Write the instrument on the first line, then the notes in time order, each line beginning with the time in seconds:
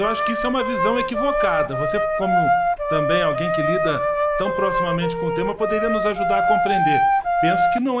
flute
0.00 D5
0.57 C5
1.13 D5
1.69 D#5
2.20 F5
2.78 D5
3.34 D#5
3.87 D5
4.43 C5
5.00 A#4
5.58 D#5
6.14 F5
6.66 G5
7.23 F5